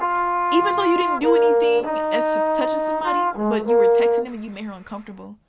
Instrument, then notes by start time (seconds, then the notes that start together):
trombone
0.00 F4
1.21 A#3
1.84 D#4
3.04 F4
3.35 G#3
3.64 A#3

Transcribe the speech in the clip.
Even though you didn't do anything as to touching somebody, but you were texting them and you made her uncomfortable.